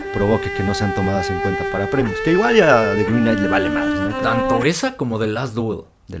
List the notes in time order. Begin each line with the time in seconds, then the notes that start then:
0.00 G4
2.06 A4
3.11 D4
4.10 C4